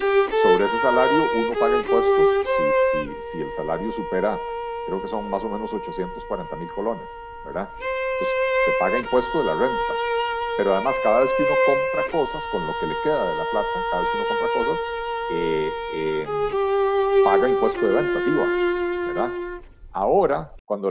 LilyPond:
\new Staff \with { instrumentName = "violin" } { \time 4/4 \tempo 4 = 98 g'8 a'8 ais'4. gis'8 g'4 | c''4 ais'2.~ | ais'1~ | ais'8. c''2 ais'4~ ais'16~ |
ais'4.~ ais'16 c''2 ais'16~ | ais'1~ | ais'2~ ais'8 gis'8 g'4~ | g'4 f'2. | }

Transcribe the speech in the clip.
Sobre ese salario uno paga impuestos si, si, si el salario supera, creo que son más o menos 840 mil colones, ¿verdad? Entonces, se paga impuesto de la renta. Pero además, cada vez que uno compra cosas, con lo que le queda de la plata, cada vez que uno compra cosas, eh, em, paga impuesto de ventas, IVA, ¿verdad? Ahora, cuando